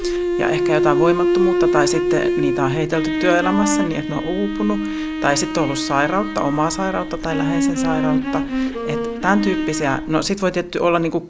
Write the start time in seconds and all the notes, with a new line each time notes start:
0.00 F4
2.91 D#4
3.40 D4
3.90 D#4
7.29 C#4
7.74 C4
8.23 C#4
8.49 C4
8.73 A#3
9.21 D#4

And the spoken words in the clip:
ja ehkä jotain voimattomuutta tai sitten niitä on heitelty työelämässä niin, että ne on uupunut tai sitten on ollut sairautta, omaa sairautta tai läheisen sairautta. Että tämän tyyppisiä, no sitten voi tietty olla niin kuin